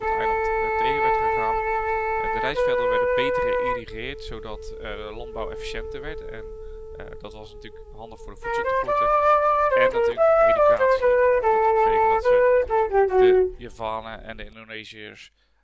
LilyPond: \new Staff \with { instrumentName = "flute" } { \time 4/4 \tempo 4 = 142 a'1~ | a'2 b'2~ | b'4 a'2.~ | a'1~ |
a'1 | ais'8 c''8 d''2 c''8 ais'8 | e''4 d''8 c''8 b'4 a'4~ | a'4 b'4 a'8 g'8 fis'4 | }